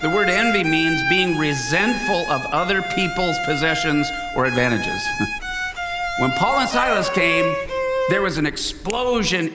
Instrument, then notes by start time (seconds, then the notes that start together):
violin
0.00 F5
0.63 G5
1.26 G#5
2.56 F5
4.44 G#5
5.41 F#5
5.75 F5
6.70 D#5
7.02 C#5
7.68 C5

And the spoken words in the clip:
The word envy means being resentful of other people's possessions or advantages. when Paul and Silas came, there was an explosion